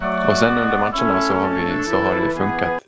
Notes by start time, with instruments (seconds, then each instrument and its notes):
0.00 bassoon F#3, clarinet A3, oboe F#4, flute D5
0.45 bassoon G#3, clarinet B3
0.91 clarinet C#4, oboe E4, flute C#5
0.97 bassoon A3
1.43 oboe A4
1.65 clarinet D4
1.85 bassoon E3, clarinet E4, flute B4
2.34 clarinet B3, oboe G#4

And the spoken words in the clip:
Och sen under matcherna så har, vi, så har det funkat.